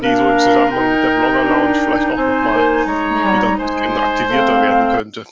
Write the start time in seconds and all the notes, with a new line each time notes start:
0.00 A#3 D4 A#4 F5
0.70 D#4 G5
1.42 D4
2.15 C4 C5 G#5
2.53 A#3
2.85 G#3 C#5 A#5
3.23 G3
3.57 G#3 C5 G#5
4.27 A3 C4 F5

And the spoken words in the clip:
die so im Zusammenhang mit der Blogger Lounge vielleicht auch nochmal ja. wieder ein bisschen aktivierter werden könnte.